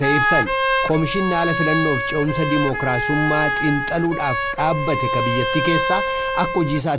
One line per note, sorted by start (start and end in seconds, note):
0.01 0.45 G#4
0.45 0.91 C5
0.92 2.26 C#5
2.26 2.72 C5
2.72 4.08 G#4
4.10 4.56 C#5
4.56 6.82 C5